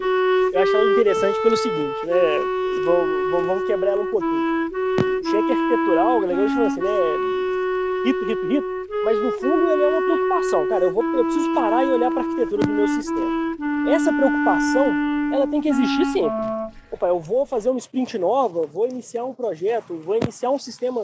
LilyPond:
\new Staff \with { instrumentName = "clarinet" } { \time 4/4 \tempo 4 = 115 fis'4 g'4 a'2 | fis'1 | e'4 fis'4 e'2 | cis'4 fis'2.~ |
fis'4 gis'4 fis'2~ | fis'4 e'2. | d'4 e'4 d'2~ | d'2 cis'4 a4 | }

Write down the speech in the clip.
Eu acho ela interessante pelo seguinte, né? Vamos, vamos quebrar ela um pouquinho. O cheque arquitetural, legal de falar assim, né? Rito, rito, rito, mas no fundo ele é uma preocupação. Cara, eu, vou, eu preciso parar e olhar para a arquitetura do meu sistema. Essa preocupação, ela tem que existir sempre opa, eu vou fazer uma sprint nova, vou iniciar um projeto, vou iniciar um sistema